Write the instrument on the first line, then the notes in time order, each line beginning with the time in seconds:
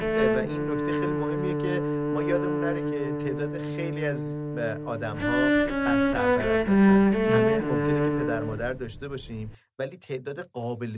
cello
0.00 A3
0.45 D3
5.20 D4
5.69 C#4
6.16 B3
6.42 A3
6.66 G3
7.12 A3
7.59 D3